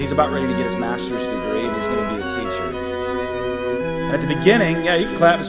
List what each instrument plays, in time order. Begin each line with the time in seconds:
0.00 cello F#3, viola F#4, violin A#4 C#5
1.09 cello B3, violin B4 D#5
1.37 cello A#3
1.61 cello G#3, viola G#4, violin E5
2.17 cello A#3, viola F#4, violin C#5 F#5
2.44 violin E5
2.71 cello B3, violin B4 D#5
3.28 cello B2
3.79 cello E3, viola E4, violin G#5
4.92 cello E4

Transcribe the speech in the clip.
he's about ready to get his master's degree and he's going to be a teacher. And at the beginning, yeah, you clap, it's